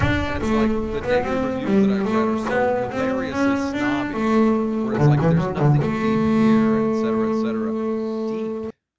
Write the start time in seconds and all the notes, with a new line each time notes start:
0.00 D4
0.41 A3
1.03 B3
1.23 C4
1.65 G3
2.04 A3
2.49 B3
2.91 C4
3.31 C#4
3.73 D4
4.13 A3
4.98 D3
5.20 E3
5.37 F#3
5.58 D3
5.81 A3